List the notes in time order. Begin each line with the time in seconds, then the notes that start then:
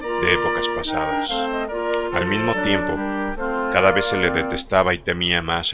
0.00 A#3 F4 D5 A#5
0.82 D#4 A#4 G5
1.06 D4
1.27 A3 C4 C5 F5
1.50 D#5
1.67 A#3 F4 A#4 D5
2.10 F3 A4 C5
2.52 F#3 D4 D5
2.94 G3 G4 A#4
3.35 A3 C4 F4 C5
3.76 A#3 D5
4.22 C4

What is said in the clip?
de épocas pasadas. Al mismo tiempo, cada vez se le detestaba y temía más